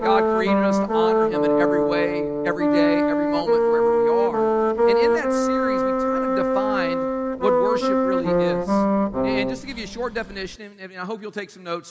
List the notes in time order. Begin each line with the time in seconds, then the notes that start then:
0.00 A3
0.44 G3
0.87 A3
1.30 D3
2.57 D4
3.45 A#3
4.31 A3
4.76 A#3
5.20 C4
7.39 B3
7.79 C4
8.24 F3
8.66 G3
9.12 C3